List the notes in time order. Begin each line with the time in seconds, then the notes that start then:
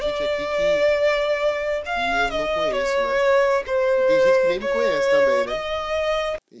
0.00 D5
1.85 F5
2.30 D#5
2.72 C#5
3.66 C5
4.61 C#5
5.46 D#5